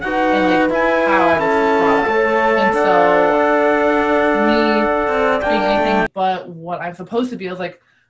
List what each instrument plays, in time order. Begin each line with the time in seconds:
0.00 cello D#4, trombone F#4, horn B4, trumpet F#5
0.69 cello E4, trombone E4, trumpet G#5
1.38 cello C#4, horn A4, trumpet A5
2.03 cello A3, trombone A4, horn C#5
2.72 cello D4, horn D5, trumpet F#5
5.07 cello C4
5.41 cello A#3, trombone D4, trumpet G5
5.76 cello A3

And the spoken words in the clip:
and like how I was brought up. And so, me being anything but what I'm supposed to be, I was like,